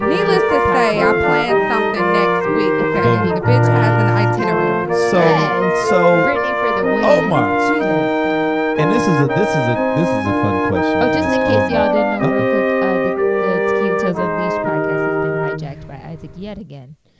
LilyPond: <<
  \new Staff \with { instrumentName = "trumpet" } { \time 4/4 \tempo 4 = 123 d''2 f''4 dis''4 | d''4 c''2 ais'4~ | ais'4 c''4 d''4. dis''8 | f''4 d''4 dis''4 f''4 |
g''2 gis''4 g''4 | gis''2 g''4 gis''4 | g''8 f''8 dis''2 d''4~ | d''4 c''4 ais'2 | }
  \new Staff \with { instrumentName = "horn" } { \time 4/4 ais'2 f'4 g'8 a'8 | ais'2~ ais'8 a'8 f'4~ | f'2. ais'4 | c''4 ais'4. a'8 ais'4~ |
ais'1 | c''4 ais'2 c''4 | d''4 c''2 ais'4~ | ais'4 gis'4 g'2 | }
  \new Staff \with { instrumentName = "trombone" } { \time 4/4 g'4 f'4 c'8 d'8 dis'4 | f'4 g'4 f'8. dis'16 d'4~ | d'4 a4 ais4 f'4~ | f'2 dis'4 f'4 |
dis'2 f'4 dis'4~ | dis'4 f'4 dis'2 | d'4 g'2.~ | g'4 dis'2. | }
  \new Staff \with { instrumentName = "tuba" } { \time 4/4 g8 a8 ais4 a4 g4 | f4 dis4 f4 ais,4~ | ais,4 f4 ais2 | a4 ais4 c'4 d'4 |
dis'2 d'4 cis'4 | c'4 d'4 dis'4 c'4 | b4 c'2 g4~ | g4 gis4 dis2 | }
>>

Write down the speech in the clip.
needless to say, I plan over. something next week. Okay. The be bitch has an itinerary. So Yes. so Brittany for the win. Omar. Jesus. Yes, sorry. and this is a this is a this is a fun question. Oh, to just ask in case Omar. y'all didn't know, Uh-oh. real quick, uh, the the Tequila Tales Unleashed podcast has been hijacked by Isaac yet again.